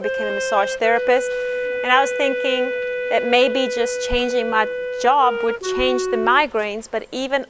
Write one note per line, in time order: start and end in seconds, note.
0.00 0.80 C5
0.80 5.19 B4
5.19 5.59 A#4
5.60 6.40 F#4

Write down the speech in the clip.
became a massage therapist. And I was thinking that maybe just changing my job would change the migraines. But even